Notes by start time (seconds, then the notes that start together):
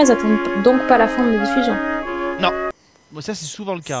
0.00 C#4 F4 G#4 C#5
0.64 D#4 D#5
0.71 C4
1.35 C#4 F5
1.68 D#4 D#5
2.01 C#3 F4 C#5
2.39 F#4 D#5